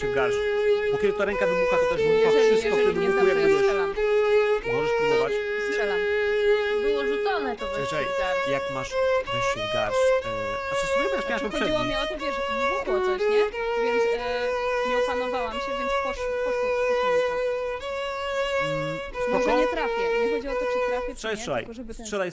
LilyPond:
\new Staff \with { instrumentName = "violin" } { \time 4/4 \tempo 4 = 91 gis'2 b'4 a'4 | gis'8 g'4. gis'4 ais'4 | gis'2.~ gis'8 cis''8~ | cis''4. c''8 cis''8 dis''8 c''8 cis''8~ |
cis''4. dis''4 cis''4 fis'8 | gis'8 ais'4 b'2 cis''8~ | cis''8 b'2~ b'8 cis''4~ | cis''4 b'4 ais'4 b'4 | }